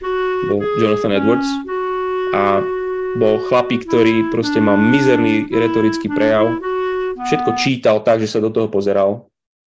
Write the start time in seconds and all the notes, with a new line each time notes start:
0.01 F#4
0.57 G#4
1.10 C#4
1.65 F#4
3.85 E4
4.39 D4
5.49 E4
6.06 D4
6.34 E4
6.60 F#4
7.15 B3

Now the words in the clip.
bol Jonathan Edwards a bol chlapík, ktorý proste mal mizerný retorický prejav, všetko čítal tak, že sa do toho pozeral.